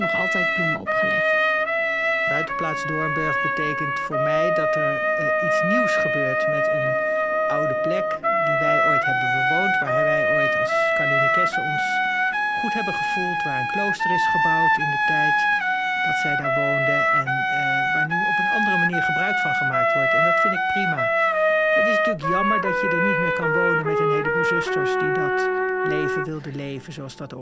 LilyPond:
\new Staff \with { instrumentName = "trumpet" } { \time 4/4 \tempo 4 = 73 e''4 dis''4 e''4 cis''4~ | cis''4 dis''2.~ | dis''2 e''4 fis''4 | dis''4 e''4 fis''4 gis''4~ |
gis''4 a''4 gis''4 fis''4 | e''4 fis''4 gis''4 fis''4 | e''4 fis''8 e''8 dis''4 cis''8 b'8~ | b'8 ais'8 gis'8 ais'8 fis'2 | }